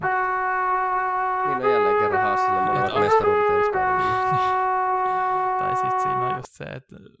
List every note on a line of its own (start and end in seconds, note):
0.02 1.62 F#4
1.62 2.11 G#4
2.11 2.92 F#4
2.95 3.08 G#4
3.08 3.21 A4
3.22 3.73 G#4
3.73 6.41 F#4